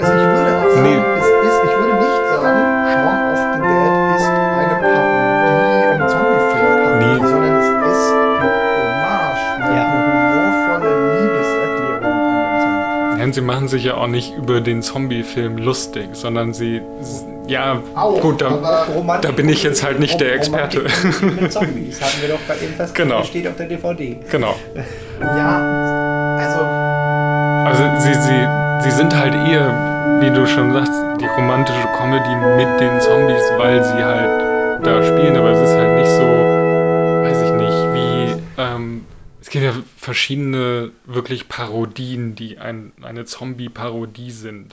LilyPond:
<<
  \new Staff \with { instrumentName = "trumpet" } { \time 4/4 \tempo 4 = 50 f''2 g''4 a''4 | g''4 f''4 e''8 d''8 g''4 | f''4 e''4 f''4 e''4~ | e''1~ |
e''1~ | e''4 fis''2.~ | fis''2 a''4 gis''4 | fis''4 e''2. | }
  \new Staff \with { instrumentName = "horn" } { \time 4/4 c''1~ | c''8 b'8 a'4 g'8 a'8 ais'8 a'8~ | a'1~ | a'1~ |
a'1~ | a'1~ | a'2. b'4~ | b'8 a'8 gis'2. | }
  \new Staff \with { instrumentName = "trombone" } { \time 4/4 a'8 g'8 f'4 e'4 f'8 e'8 | d'4 c'8 d'8 e'2 | d'4 cis'4 d'4 cis'4~ | cis'1~ |
cis'1~ | cis'4 d'2.~ | d'2 e'2 | dis'4 b2. | }
  \new Staff \with { instrumentName = "tuba" } { \time 4/4 f8 g8 a4 c'4 f4 | g4 a8 b8 c'4 cis'4 | d'4 a4 d'4 a4~ | a1~ |
a1~ | a4 d2.~ | d4 d'4 cis'4 b8 a8 | b4 e2. | }
>>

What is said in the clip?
Also ich würde auch sagen, Nee. es ist, ich würde nicht sagen, Shaun of the Dead ist eine Parodie, eine Zombie-Film-Parodie, Nee. sondern es ist eine Hommage, eine, Ja. eine humorvolle Liebeserklärung an den Zombie-Film. Nein, sie machen sich ja auch nicht über den Zombie-Film lustig, sondern sie, ja, Auch, gut, da, da bin ich jetzt halt nicht der Romantik Experte. Mit Zombies hatten wir doch gerade eben festgestellt, Genau. steht auf der DVD. genau. Ja, also Also sie, sie, sie sind halt eher, wie du schon sagst, die romantische Comedy mit den Zombies, weil sie halt da spielen, aber es ist halt nicht so, weiß ich nicht, wie ähm, es gibt ja verschiedene wirklich Parodien, die ein, eine Zombie-Parodie sind.